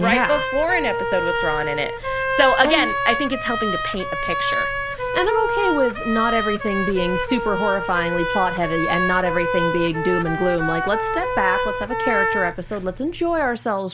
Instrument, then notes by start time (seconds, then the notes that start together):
oboe
0.00 C5
0.67 A#4
2.03 C5
2.66 C#5
3.30 D#5
3.98 C#5
4.98 B4
5.27 A#4
5.94 D#5
6.59 C#5
6.95 B4
7.27 A#4
7.93 B4
8.61 C#5
9.23 B4
9.93 A4
10.24 G4
10.58 F#4
10.90 A4
11.21 B4
11.88 A4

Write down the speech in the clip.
right Yeah. before an episode with Thrawn in it. So again, I think it's helping to paint a picture. And I'm okay with not everything being super horrifyingly plot heavy and not everything being doom and gloom. Like, let's step back, let's have a character episode, let's enjoy ourselves